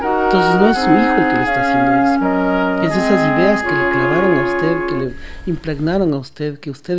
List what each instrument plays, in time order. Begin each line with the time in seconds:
0.00 bassoon D#4, clarinet F#4, oboe A#4, flute F#5
0.73 bassoon C4, clarinet D#4, oboe G#4
1.45 bassoon C#4, clarinet C#4, flute F5
2.20 bassoon F#3, oboe A#4, flute D#5
2.89 bassoon G#3, clarinet C4, oboe G#4
3.62 bassoon C#3, clarinet F4, flute C#5